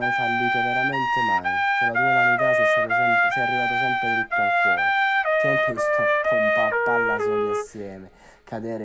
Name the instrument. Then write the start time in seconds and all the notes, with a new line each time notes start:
trumpet
0.00 G5
0.92 A#5
1.43 G5
1.94 F5
2.38 D#5
2.89 F5
3.30 G5
4.30 F5
4.77 G5
5.24 D#5
5.76 D5
6.24 D#5
6.72 A#4
7.19 G#4